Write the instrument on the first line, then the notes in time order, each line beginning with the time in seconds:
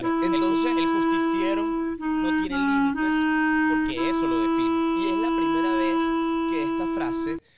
clarinet
0.00 E4
1.97 D#4
2.48 C#4
2.94 D#4
3.94 E4